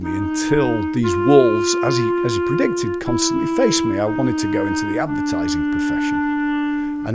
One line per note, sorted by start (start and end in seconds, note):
0.00 1.00 D#4
1.00 3.02 F4
3.02 4.03 E4
4.03 5.04 D#4
5.05 7.08 D4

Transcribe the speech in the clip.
me until these walls, as he as he predicted, constantly faced me. I wanted to go into the advertising profession. And